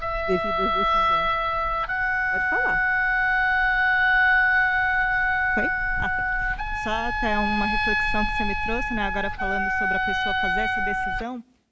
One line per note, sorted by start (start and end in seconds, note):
0.00 1.87 E5
1.87 6.56 F#5
6.58 9.37 G#5
9.37 11.22 F#5